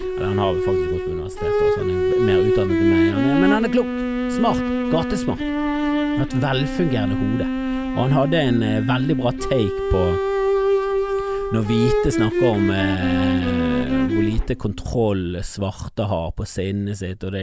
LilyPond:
\new Staff \with { instrumentName = "viola" } { \time 4/4 \tempo 4 = 134 fis'2. gis'4 | fis'2 e'4 cis'4 | b1 | d'2 c'2~ |
c'1~ | c'4 g'2.~ | g'2 gis'4 e'8 f'8 | e'8 d'8 c'4 b4 c'8 e'8 | }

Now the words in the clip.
Eller han har faktisk gått på universitetet, så han er jo mer utdannet enn meg, han er, men han er klok. Smart. Gatesmart. Har et velfungerende hode. Og han hadde en veldig bra take på når hvite snakker om eh, hvor lite kontroll svarte har på sinnet sitt, og det